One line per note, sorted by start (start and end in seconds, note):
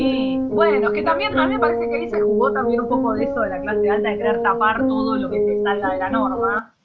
0.00 0.49 C4
0.49 1.03 G#3
1.03 1.30 C#4
1.32 1.58 C4
1.58 2.10 A#3
2.10 2.62 G#3
2.62 2.89 A#3
2.89 3.15 C4
3.16 3.69 C#4
3.69 4.20 G#3
4.20 4.74 A#3
4.77 5.29 C4
5.29 5.82 G#3
5.83 6.09 C#4
6.09 6.35 C4
6.35 6.59 A#3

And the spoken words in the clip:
Sí, bueno, es que también a mí me parece que ahí se jugó también un poco de eso de la clase alta, de querer tapar todo lo que se salga de la norma.